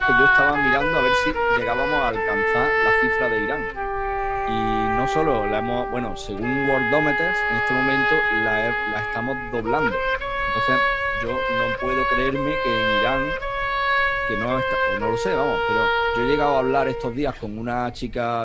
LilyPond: \new Staff \with { instrumentName = "oboe" } { \time 4/4 \tempo 4 = 112 fis'4 gis'8 b'4 ais'8 b'4 | a'2. g'4~ | g'1 | gis'1~ |
gis'2 ais'8 c''8 cis''4~ | cis''4 c''4 cis''4 c''4~ | c''4 cis''2 c''4 | ais'1 | }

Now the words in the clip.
que yo estaba mirando a ver si llegábamos a alcanzar la cifra de Irán. Y no solo la hemos, bueno, según Worldometers, en este momento la estamos doblando. Entonces, yo no puedo creerme que en Irán, que no está, o no lo sé, vamos, pero yo he llegado a hablar estos días con una chica